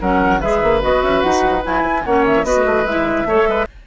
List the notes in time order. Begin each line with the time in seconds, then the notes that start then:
0.00 F#3 C#4 A#4 F#5
0.40 G#3 G#4 B4 E5
0.62 A#3
0.80 B3 F#4 D#5
1.02 C#4 E5
1.22 D#4 F#5
1.61 E4 G#5
2.04 A#3 C#4 C#5 F#5
2.25 E5
2.44 B3 F#4 B4 D#5
2.65 A3
2.84 G#3 E4 E5
3.25 A3 A4 C#5
3.47 G#3 B4